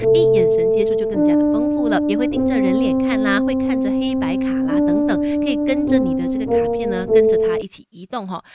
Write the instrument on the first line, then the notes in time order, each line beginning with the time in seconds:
tuba
0.00 A3
1.13 D4
2.34 C4
4.68 D4
5.87 C4
6.47 A#3
7.07 A3